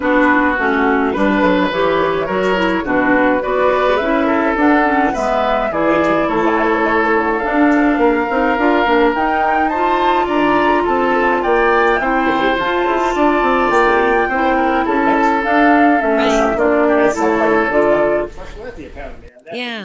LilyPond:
<<
  \new Staff \with { instrumentName = "flute" } { \time 4/4 \tempo 4 = 105 b'4 fis'4 b'4 cis''4~ | cis''4 b'4 d''4 e''4 | fis''4 e''4 d''4 cis''4~ | cis''4 f''2. |
g''4 a''4 ais''4 a''4 | g''2 a''2 | g''2 a''4 f''4 | e''4 d''4 cis''4 d''4 | }
  \new Staff \with { instrumentName = "oboe" } { \time 4/4 fis'2 b'2 | ais'4 fis'4 b'4. a'8~ | a'4 b'4 gis'4 a'4~ | a'2 ais'2~ |
ais'4 c''4 d''4 a'4 | d''4 c''2 d''4~ | d''4 c''8 ais'8 a'2~ | a'8 g'8 f'8 g'8 a'2 | }
  \new Staff \with { instrumentName = "clarinet" } { \time 4/4 d'4 cis'4 d'4 g'4 | fis'8 e'8 d'4 fis'4 e'4 | d'8 cis'8 b4 e'2~ | e'4 d'4. dis'8 f'8 d'8 |
dis'4 f'2.~ | f'4 e'4 f'2~ | f'4 e'2 d'4 | cis'4 d'4 e'4 f'4 | }
  \new Staff \with { instrumentName = "bassoon" } { \time 4/4 b4 a4 g8 fis8 e4 | fis4 b,4 b4 cis'4 | d'4 gis4 e4 a4~ | a4 d'4 ais8 c'8 d'8 ais8 |
dis'2 d'4 c'4 | ais4 c'4 f'8 e'8 d'8 c'8 | ais4 c'4 cis'4 d'4 | a4 ais4 a4 d4 | }
>>